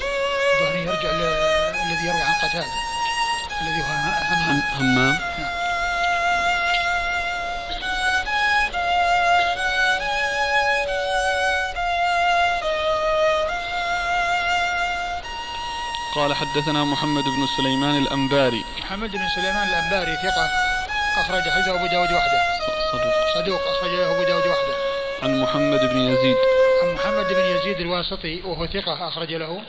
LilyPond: \new Staff \with { instrumentName = "violin" } { \time 4/4 \tempo 4 = 69 cis''4 dis''4 gis''4 ais''4 | gis''4. fis''8 f''2~ | f''4 fis''8 gis''8 f''4 fis''8 gis''8~ | gis''8 fis''4 f''4 dis''4 f''8~ |
f''4. ais''2~ ais''8~ | ais''2 gis''4 fis''4 | gis''8 fis''8 f''4 dis''4 cis''4~ | cis''4 dis''4 c''4 cis''4 | }